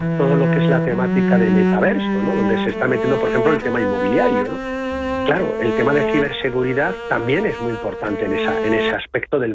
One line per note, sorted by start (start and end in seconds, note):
0.00 0.88 E3
0.90 1.79 F#3
1.79 2.69 G3
2.71 3.60 A3
3.60 4.45 B3
4.45 5.35 C4
5.37 6.25 A3
6.25 8.04 A#3
8.07 8.94 A3